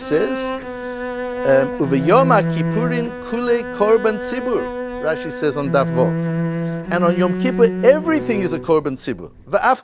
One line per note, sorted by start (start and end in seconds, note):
0.00 0.61 C4
0.61 1.83 B3
1.83 3.05 E3
3.06 5.63 B3
5.63 6.85 E3
6.85 8.04 F#3
8.04 8.64 B2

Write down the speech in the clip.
says, um, Uveyoma Kippurin Kule Korban Tzibur, Rashi says on Daf Vov. And on Yom Kippur, everything is a korban tzibur. Va'af